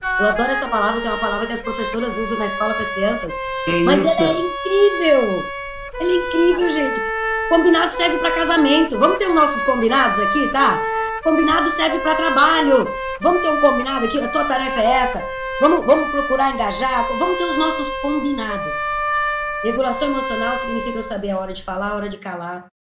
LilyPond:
\new Staff \with { instrumentName = "oboe" } { \time 4/4 \tempo 4 = 91 fis'8 gis'8 ais'4. c''8 cis''4~ | cis''4 c''4 cis''2~ | cis''4 b'4 a'2 | b'4 a'8 b'8 cis''4 d''4 |
a'4 d''4 c''4 ais'8 c''8 | d''4 dis''8 d''8 c''8 b'8 c''4 | d''4 c''2. | d''2 c''2 | }